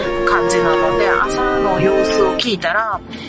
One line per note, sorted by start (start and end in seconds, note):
0.00 1.20 A#3
0.00 1.22 F4
0.00 1.22 A#4
0.00 1.20 C#5
1.20 2.40 C4
1.20 2.40 D#4
1.20 1.82 G4
1.20 2.40 D#5
1.84 2.40 A4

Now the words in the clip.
感じなので、朝の様子を聞いたら、